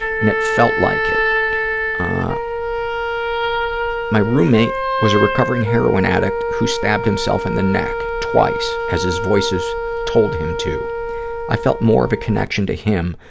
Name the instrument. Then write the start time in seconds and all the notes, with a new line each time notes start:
oboe
0.00 A4
2.28 A#4
4.52 C5
5.65 A#4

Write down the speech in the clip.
and it felt like it. Uh, my roommate was a recovering heroin addict who stabbed himself in the neck twice, as his voices told him to. I felt more of a connection to him